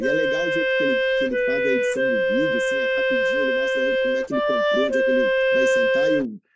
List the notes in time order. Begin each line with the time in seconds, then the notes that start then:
0.00 C5
1.31 B4
1.95 C5
4.31 D5
4.90 C5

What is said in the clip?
E é legal o jeito que ele, que ele faz a edição do vídeo, assim, é rapidinho, ele mostra onde, como é que ele comprou, onde é que ele vai sentar e, o,